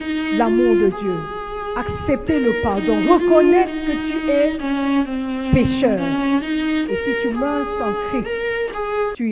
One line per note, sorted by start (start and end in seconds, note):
0.00 0.45 D#4
0.45 0.90 F4
0.91 2.28 G#4
2.28 2.74 A#4
2.76 3.19 D#4
3.19 3.65 F4
3.67 4.58 D#4
4.59 5.05 C#4
5.05 5.97 C4
5.97 6.41 C#4
6.41 6.87 D#4
6.88 7.33 A#4
7.34 8.25 G#4
8.25 8.71 A#4
8.73 9.15 G#4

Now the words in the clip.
l'amour de Dieu, accepter le pardon, reconnaître que tu es pécheur. Et si tu meurs sans Christ, tu